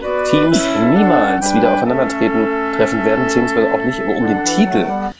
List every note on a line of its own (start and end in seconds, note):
0.00 0.50 B3
0.00 0.47 F#4
0.00 0.70 B4
0.00 0.48 D5
0.49 0.93 C#4
0.49 0.95 E4
0.49 0.95 E5
0.73 1.41 A4
0.93 1.40 D4
0.93 1.18 D4
0.93 1.40 F#5
1.18 1.41 C#4
1.40 1.86 G3
1.40 1.85 D4
1.40 1.84 B4
1.40 1.85 G5
1.84 4.19 A3
1.84 4.17 C#4
1.84 5.10 A4
1.84 4.18 E5
4.18 4.42 D3
4.18 4.65 D4
4.18 5.12 F#5
4.43 4.64 E3
4.64 4.87 F#3
4.64 4.88 A3
4.87 5.10 G3
4.87 5.12 B3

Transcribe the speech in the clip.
Teams niemals wieder aufeinandertreten treffen werden, beziehungsweise auch nicht um den Titel.